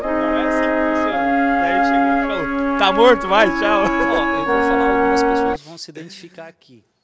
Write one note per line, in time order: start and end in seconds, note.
0.00 1.12 C4
0.00 1.11 D#4
0.00 3.35 G#4
0.00 1.11 D#5
1.11 3.33 C#4
1.11 4.45 C#4
1.11 2.22 F5
2.22 3.33 C#5
3.33 4.45 E4
3.33 5.56 C#5
3.33 4.44 G#5
4.45 5.56 A#3
4.45 5.56 C#4
4.45 5.56 F#5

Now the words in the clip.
Não é assim que funciona. Daí chegou outro e falou: tá morto, vai, tchau. Ó, eu vou falar, algumas pessoas vão se identificar aqui.